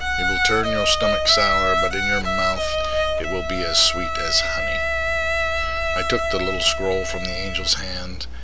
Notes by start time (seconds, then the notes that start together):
0.00 F#5
0.62 D#5
1.27 E5
1.90 F#5
2.24 E5
2.55 D#5
3.23 E5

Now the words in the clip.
It will turn your stomach sour, but in your mouth it will be as sweet as honey. I took the little scroll from the angel's hand